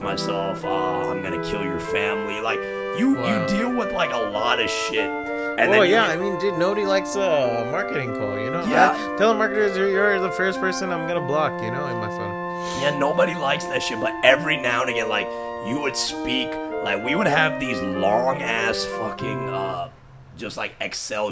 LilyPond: <<
  \new Staff \with { instrumentName = "trumpet" } { \time 4/4 \tempo 4 = 97 e'4 b'2 c''4 | d''4 e''4 d''4 e''4 | f''4 g''4 a''2 | g''8 f''8 e''4 d''4 e''4 |
f''4 g''4 a''2~ | a''1 | ais''2 g''4 f''4 | dis''4 d''8 dis''16 f''16 d''4 c''4 | }
  \new Staff \with { instrumentName = "horn" } { \time 4/4 b4 fis'4 gis'4 a'4 | b'4 c''4 d''4 a'4~ | a'8 d''8 c''2 d''4~ | d''4 c''4 a'8 b'8 c''4~ |
c''1~ | c''2. d''4~ | d''2 ais'4 c''8 d''8~ | d''8 c''4 b'16 a'16 b'4 g'4 | }
  \new Staff \with { instrumentName = "trombone" } { \time 4/4 g4 b4 e'2 | g'2~ g'8 f'8 e'4 | d'8 ais'8 a'8 g'8 f'2 | g'2 f'4 g'4 |
f'4. e'8 f'2~ | f'1~ | f'2 dis'4. d'8 | dis'8 g'8 gis'8 d'8 g'8 f'8 e'4 | }
  \new Staff \with { instrumentName = "tuba" } { \time 4/4 e4 dis4 e4 a4 | g4 c'4 b4 cis'4 | d'4 e'4 f'8 e'8 d'8 c'8 | b4 c'4 d'4 c'8 ais8 |
a4 c'4 f2~ | f2 f'8 e'8 d'8 c'8 | ais2 dis'4 a8 b8 | c'4 f4 g4 c4 | }
>>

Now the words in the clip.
myself. Uh, I'm going to kill your family. Like, you, Wow. you deal with like a lot of shit. And well, yeah, get- I mean, dude, nobody likes a marketing call, you know. Yeah. I, telemarketers, you're, you're the first person I'm gonna block, you know, in my phone. Yeah, nobody likes that shit, but every now and again, like you would speak, like we would have these long ass fucking, uh, just like Excel